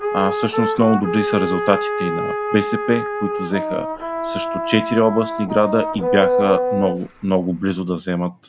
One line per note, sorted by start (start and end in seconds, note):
0.00 0.50 G#4
0.52 0.77 A4
0.78 1.02 F#4
1.03 3.51 G#4
3.51 3.99 D#4
3.99 5.48 E4
5.48 5.98 D#4
5.99 6.98 B3